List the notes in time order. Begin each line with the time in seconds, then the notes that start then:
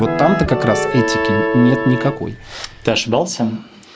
0.00 E3 B3 G#4 E5
0.44 F#3 F#4 A4 D5
0.70 G#3
0.88 A3 E4 C#5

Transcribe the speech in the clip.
Вот там-то как раз этики нет никакой. Ты ошибался?